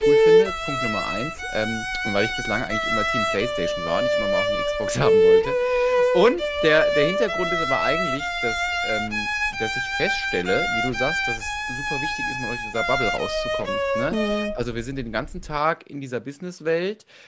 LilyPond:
\new Staff \with { instrumentName = "violin" } { \time 4/4 \tempo 4 = 132 a'4 e''2 fis''4~ | fis''2 e''4. d''8~ | d''2. a'4 | b'2 d''2 |
e''2 f''2 | gis''4 g''2 f''4 | g''4 gis''2. | f''4 dis''4 cis''4 dis''4 | }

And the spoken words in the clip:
cool finde. Punkt Nummer eins. Ähm, und weil ich bislang eigentlich immer Team PlayStation war und ich immer mal auch eine Xbox haben wollte. Und der, der Hintergrund ist aber eigentlich, dass ähm, dass ich feststelle, wie du sagst, dass es super wichtig ist, mal aus dieser Bubble rauszukommen. Ne? Mhm. Also wir sind den ganzen Tag in dieser Businesswelt.